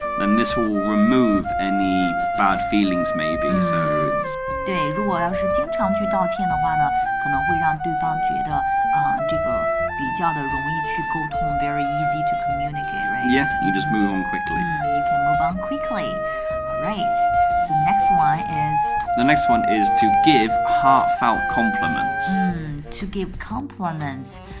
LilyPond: \new Staff \with { instrumentName = "flute" } { \time 4/4 \tempo 4 = 85 d''4 dis''4 f''2 | dis''4 d''4 c''4. d''8 | e''4 fis''4 g''4 fis''4 | g''4 e''4 a''2 |
f''2 g''2 | gis''4 f''4 dis''2 | f''4 g''4 gis''4 f''4 | g''4 f''4 g''2 | }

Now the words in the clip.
then this will remove any bad feelings, maybe. So it's 对，如果要是经常去道歉的话呢，可能会让对方觉得啊、这个比较的容易去沟通，very easy to communicate, right? yeah, you just move on quickly. Mm, you can move on quickly. All right. So next one is The next one is to give heartfelt compliments. mm, to give compliments.